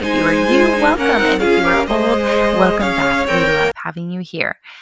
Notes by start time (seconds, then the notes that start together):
0.00 G#3 D#4 C5 G#5
0.47 F4
0.73 D#4
0.92 A#3 C#4 A#4
0.99 F#5
1.16 C4 D#4
1.39 C#4 F4 G#4 F5
1.63 G4 A#4
1.86 G#3 G#4 C5 D#5
2.79 C#4 C#5 F5
3.27 C4 A#4 G5
3.50 A#3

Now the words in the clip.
If you are new, welcome. And if you are old, welcome back. We love having you here.